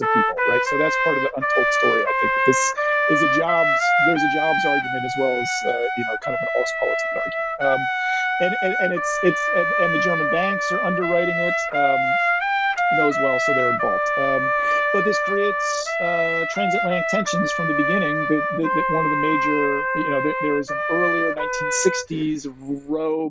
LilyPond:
\new Staff \with { instrumentName = "trumpet" } { \time 4/4 \tempo 4 = 87 a'8 b'8 c''4 d''4 c''4 | d''4 e''8 f''8 g''4 fis''4~ | fis''4 e''2 fis''4~ | fis''4 d''2. |
e''4 f''4 g''8 f''8 e''4 | d''2. e''4 | f''8 e''8 d''2 c''4~ | c''2 d''4 b'4 | }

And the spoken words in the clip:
of people, right? So that's part of the untold story. I think that this is a jobs, there's a jobs argument as well as, uh, you know, kind of an Ostpolitik argument. Um, and, and, and it's, it's, and, and the German banks are underwriting it. Um, you know as well, so they're involved. Um, but this creates uh, transatlantic tensions from the beginning. That, that, that one of the major, you know, there, there was an earlier 1960s row